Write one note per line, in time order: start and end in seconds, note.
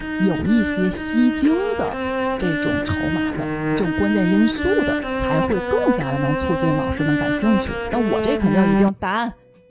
0.00 0.45 D#4
0.45 0.93 D4
0.96 1.44 D#4
1.46 1.92 A#3
1.92 2.40 C4
2.40 2.85 D4
2.85 3.33 D#4
3.36 3.83 D#3
3.83 4.55 D#4
4.56 5.02 D4
5.02 5.50 C4
5.52 6.00 B3
6.01 6.97 C4
6.97 7.42 D4
7.42 7.66 C4
7.67 7.91 A#3
7.94 8.40 A3
8.40 8.88 G3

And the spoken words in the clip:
有一些吸睛的这种筹码的这种关键因素的，才会更加的能促进老师们感兴趣。那我这肯定已经答案